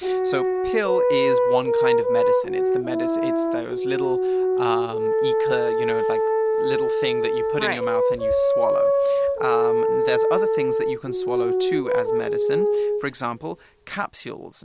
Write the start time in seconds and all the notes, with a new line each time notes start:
0.01 F#4
0.84 B4
1.64 A#4
2.03 B4
2.45 F#4
2.83 E4
3.68 F#4
4.90 A4
7.77 B4
8.18 C#5
9.36 A4
11.06 F#4
11.84 B4
12.04 A4
12.23 G#4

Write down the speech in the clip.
So, pill is one kind of medicine. It's the medicine. It's those little um, you know, like little thing that you put right. in your mouth and you swallow. Um, there's other things that you can swallow too as medicine. For example, capsules.